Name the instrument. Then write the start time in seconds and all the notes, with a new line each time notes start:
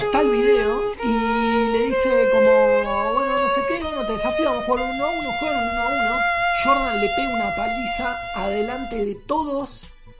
violin
0.00 G#4
0.98 A#4
1.90 C5
2.84 C#5
3.81 D#5
4.76 F5